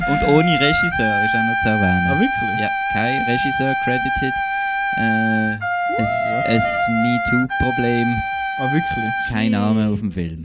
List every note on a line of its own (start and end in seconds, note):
0.00 0.91 F5
0.91 5.60 G5
5.60 7.48 F5
7.49 9.33 G5